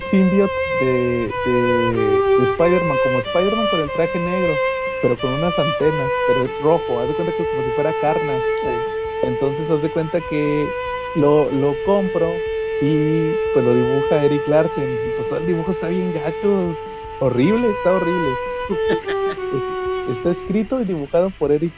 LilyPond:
\new Staff \with { instrumentName = "violin" } { \time 4/4 \tempo 4 = 93 c''2 b'4 g'4 | c''4 d''4 c''2 | d''4 b'4 a'2~ | a'2.~ a'8. b'16~ |
b'4.~ b'16 a'2~ a'16~ | a'1~ | a'2. b'4~ | b'4 a'8 g'8 fis'2 | }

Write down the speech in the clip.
symbiote de, de, de Spider-Man, como Spider-Man con el traje negro, pero con unas antenas, pero es rojo. Haz de cuenta que es como si fuera carna. eh, Entonces haz de cuenta que lo, lo compro y pues lo dibuja Eric Larsen. Y pues todo el dibujo está bien gacho. Horrible, está horrible. Es- está escrito y dibujado por Eric